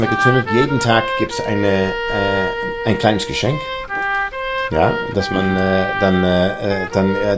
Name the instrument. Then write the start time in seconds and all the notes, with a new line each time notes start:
oboe
0.01 G4
0.45 A4
0.66 A#4
0.87 C5
1.29 A#4
3.44 C5
3.88 G4
4.31 C5
4.71 A#4
5.18 G4
6.68 G#4
6.90 A#4